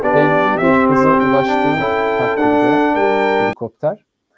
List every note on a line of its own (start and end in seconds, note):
0.00 0.60 B3
0.00 0.61 D4
0.00 1.76 G4
0.00 0.57 D5
0.57 1.77 C4
0.57 1.46 C4
0.57 0.86 E5
0.91 1.19 C5
1.19 2.36 G5
1.46 1.76 D4
1.78 2.36 C#4
1.78 2.38 E4
1.78 2.93 A4
2.36 2.95 D4
2.36 3.53 D4
2.36 2.95 F#5
2.93 3.53 G3
2.93 3.52 A#4
2.93 3.53 G5